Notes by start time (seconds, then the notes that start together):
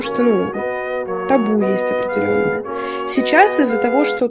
0.00 A#3 C#4 F#4 C#5
0.53 B3 D#5
1.06 F#3 A#3 C#5
1.58 B3 D#5
2.08 G#3 G#4 F5
2.63 A#3 C#4 F#4 C#5
3.14 B3 D#5
3.67 G#3 G#4 F5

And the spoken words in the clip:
что, ну, табу есть определенное. Сейчас из-за того, что